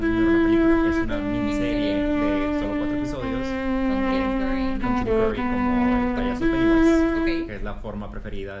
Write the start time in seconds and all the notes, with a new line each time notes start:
0.00 E4
1.09 D4
3.19 C4
4.81 B3
5.06 A3
5.36 B3
6.40 E4